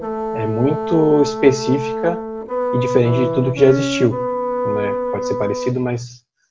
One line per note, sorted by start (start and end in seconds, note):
0.00 2.45 A3
2.47 3.01 B3
3.02 3.55 E3
3.55 4.09 C#4
4.09 5.72 B3